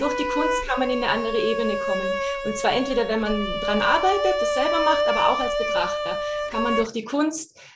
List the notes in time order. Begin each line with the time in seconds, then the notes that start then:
0.00 B4
0.68 C#5
3.25 D5
6.52 C#5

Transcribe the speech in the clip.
durch die Kunst kann man in eine andere Ebene kommen. Und zwar entweder, wenn man dran arbeitet, das selber macht, aber auch als Betrachter kann man durch die Kunst